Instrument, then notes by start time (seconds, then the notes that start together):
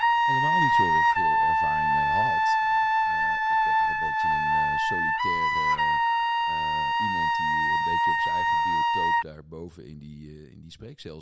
trumpet
0.00 A#5
1.14 A5
5.18 B5
5.77 A#5